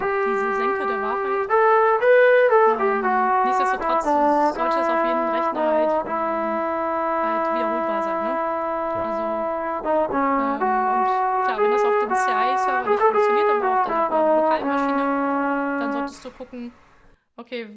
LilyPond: \new Staff \with { instrumentName = "trombone" } { \time 4/4 \tempo 4 = 119 g'2. a'4 | b'4 a'8 g'8 fis'4. e'8 | d'4 e'2 dis'4 | e'1~ |
e'2.~ e'8 dis'8 | cis'4 fis'2 gis'4 | fis'4. gis'16 a'16 gis'4 fis'8 e'8 | dis'4 cis'2. | }